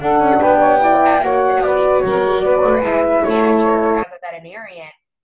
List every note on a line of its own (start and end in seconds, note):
0.00 0.19 D4
0.00 0.79 D4
0.00 0.38 A4
0.00 0.41 F#5
0.19 0.40 C#4
0.38 1.22 B3
0.38 0.58 B4
0.38 1.22 G5
0.58 0.79 C#5
0.79 1.20 E4
0.79 1.21 D5
1.21 1.60 A#3
1.21 2.82 F#4
1.21 1.62 C#5
1.21 1.62 F#5
1.60 2.01 B3
1.60 2.04 B4
1.60 2.00 D5
2.00 2.42 F#3
2.00 2.43 A#4
2.00 2.39 C#5
2.39 2.62 B3
2.39 3.24 B4
2.39 2.80 D5
2.63 2.81 A3
2.81 3.22 G#3
2.81 4.03 E4
2.81 3.24 E5
3.24 4.03 A3
3.24 4.03 A4
3.24 4.03 C#5